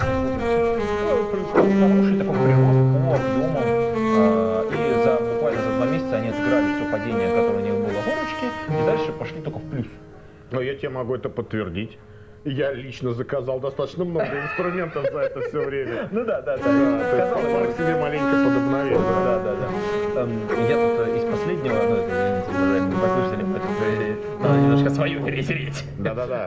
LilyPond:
\new Staff \with { instrumentName = "double bass" } { \time 4/4 \tempo 4 = 76 c'8 ais8 gis4 g4 c4 | c'8 ais8 a4 ais4 c'4 | d'4 ais4 dis'4 dis4 | gis1~ |
gis1~ | gis4 cis'8 b8 ais8 b8 cis'4 | fis4 gis4 ais4 gis8 ais8 | b8 cis'8 fis4 gis4 cis4 | }